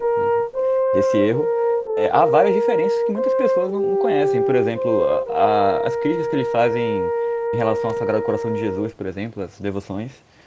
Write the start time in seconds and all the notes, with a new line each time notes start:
0.00 A#4
0.53 C5
1.31 A#4
1.85 A4
2.11 A#4
3.15 C5
3.67 G4
4.74 C5
5.26 A#4